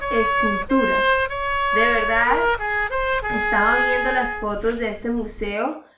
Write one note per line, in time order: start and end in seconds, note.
0.00 0.64 C#5
0.68 1.29 C5
1.29 2.24 C#5
2.25 2.57 A#4
2.59 2.90 G#4
2.90 3.22 C5
3.22 4.50 G#4